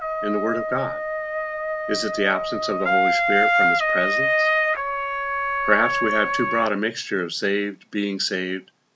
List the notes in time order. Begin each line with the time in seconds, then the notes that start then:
0.00 D#5
2.85 F5
3.80 D#5
4.76 C#5